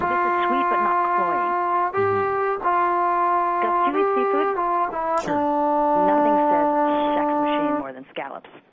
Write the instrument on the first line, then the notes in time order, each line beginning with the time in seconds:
trombone
0.00 F4
1.93 G4
2.63 F4
3.93 G4
4.55 F4
4.91 E4
5.24 D4